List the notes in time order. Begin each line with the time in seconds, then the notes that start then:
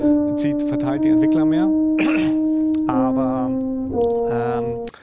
0.00 D4
0.95 D#4
2.91 C4
3.92 A#3